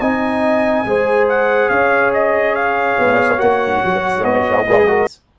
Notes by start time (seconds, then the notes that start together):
0.00 C4 D#4 D#5 G#5
0.85 G#3 G#4 C5
1.28 F#5
1.68 C#4 C#5 F5
2.13 D#5
2.55 F5
2.98 B3
3.37 A#3 F#4 F#5
3.84 F#3
4.22 B3 D#5
4.66 G#3 G#4 B4
4.87 F#4 A#4